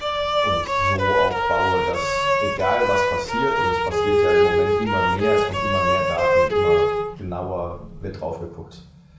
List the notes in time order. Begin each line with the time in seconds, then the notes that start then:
0.00 D5
0.66 C#5
0.98 B4
1.30 A#4
1.93 C#5
2.59 B4
3.28 A#4
3.90 G#4
4.85 A#4
5.18 G#4
5.52 C#5
6.17 C5
6.49 G#4